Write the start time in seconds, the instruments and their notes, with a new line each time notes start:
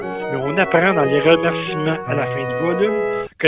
0.00 tuba F#3, trombone C#4, horn A#4, trumpet F#5
0.20 trombone D#4
0.40 tuba C#4, trombone E4, horn G#4, trumpet E5
0.64 trombone F#4, horn A#4
0.79 tuba G#3, trombone G#4, trumpet D#5
0.86 horn B4
1.02 tuba F#3
1.22 tuba E3, trumpet C#5
1.65 tuba F#3, trombone F#4, horn A#4
2.06 tuba B2, horn B4, trumpet D#5
2.47 tuba B3
2.67 tuba A#3
2.84 tuba G#3, trombone G#4, trumpet E5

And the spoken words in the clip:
Mais on apprend dans les remerciements à la fin du volume que